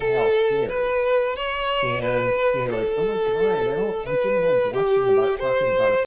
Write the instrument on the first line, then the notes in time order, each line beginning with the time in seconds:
violin
0.00 A4
0.68 B4
1.36 C#5
2.01 B4
2.70 A4
4.05 B4
4.73 G4
5.39 C5